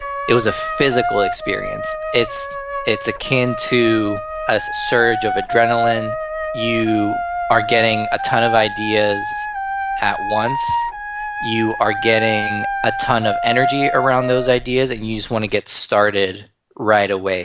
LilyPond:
\new Staff \with { instrumentName = "flute" } { \time 4/4 \tempo 4 = 132 cis''4 dis''4 f''4 dis''4~ | dis''4 cis''2 dis''4~ | dis''2 gis''4 fis''4 | f''4 dis''2 f''4~ |
f''2 g''4 gis''4~ | gis''4 g''4 gis''4 ais''4 | gis''2 g''2~ | g''4 f''2 dis''4 | }